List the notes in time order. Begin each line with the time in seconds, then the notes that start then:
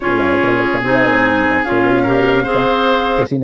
0.00 C#4 F4 G#4 C#5
0.82 C4 D#4 G#5
1.64 C#4 F4 F5
2.03 G4 A#4
2.43 C4 G#4 C5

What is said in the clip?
las otras localidades, en Dracebo y en Jablanica, que sin